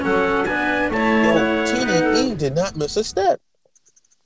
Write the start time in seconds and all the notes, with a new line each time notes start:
0.00 F#3 C#4 A4 F#5
0.45 B3 D4 B4 G#5
0.89 A3 E4 C#5 A5
1.34 F#5
1.80 B3 D#4 B4
2.02 A4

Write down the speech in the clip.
Yo, TDE did not miss a step.